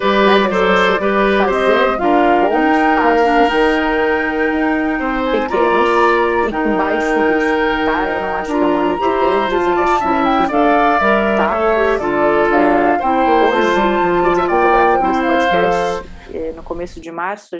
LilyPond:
<<
  \new Staff \with { instrumentName = "flute" } { \time 4/4 \tempo 4 = 120 d''2. dis''4 | f''4 g''4 f''4 g''4~ | g''2~ g''8 gis''8 ais''4~ | ais''4 g''2.~ |
g''4 ais''2 a''4~ | a''8 g''8 f''4 e''2 | d''4 f''4 g''4 a''4~ | a''4 g''4. f''4. | }
  \new Staff \with { instrumentName = "oboe" } { \time 4/4 b'4 c''4 b'4 c''4 | ais'1~ | ais'2 c''4 d''4~ | d''4 ais'2.~ |
ais'2 c''4. d''8 | e''4 d''2 cis''4 | a'2 c''2~ | c''8 d''16 e''16 d''4 c''2 | }
  \new Staff \with { instrumentName = "clarinet" } { \time 4/4 g'4 a'4 g'2 | f'4 dis'4. d'8 dis'4~ | dis'2. f'4~ | f'4 dis'2.~ |
dis'4 f'4 g'4 f'4 | e'4 a'4 ais'4 a'8 g'8 | f'2 e'4 f'4~ | f'2 e'4 a'4 | }
  \new Staff \with { instrumentName = "bassoon" } { \time 4/4 g4 fis4 g4 c'4 | d'4 dis'4 ais4 dis4~ | dis4 dis'4 c'4 ais4~ | ais4 dis2. |
dis'4 d'4 e'4 f'4 | cis'4 d'4 g4 a4 | d4 d'4 c'8 ais8 a8 g8 | f4 ais4 c'4 f4 | }
>>